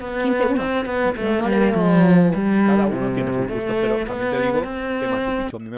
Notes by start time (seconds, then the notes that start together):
0.00 B3
0.56 C4
0.85 B3
1.16 A3
1.44 G3
1.74 F3
2.34 G3
2.90 C3
3.48 A3
4.06 B3
4.64 C4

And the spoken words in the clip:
15-1. No, no le veo... Cada uno tiene sus gustos, pero también te digo que Machu Picchu a mí me